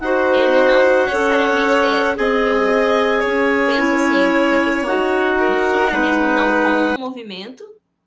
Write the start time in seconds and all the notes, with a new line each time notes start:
0.00 D#4 F#4 C5 F#5
1.07 C#4 A4 C#5
2.15 C4 G#4 D#5 G#5
3.20 C#4 C#5
3.77 E4
4.85 D#4 F#4 F#5
5.39 A#4
5.90 G#3 D#4 B4